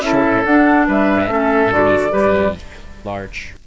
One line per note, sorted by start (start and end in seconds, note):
0.00 0.42 C#4
0.00 0.43 E4
0.00 0.87 A4
0.00 0.42 E5
0.44 0.87 D4
0.44 1.28 D4
0.44 0.86 F#5
0.87 1.26 G3
0.87 1.28 B4
0.87 1.73 E5
1.26 1.68 A3
1.26 1.69 C#4
1.26 2.12 A4
1.70 2.12 D3
1.70 2.10 F#4
1.70 2.57 D5
2.10 2.54 G3
2.10 2.51 G4
2.10 2.53 B4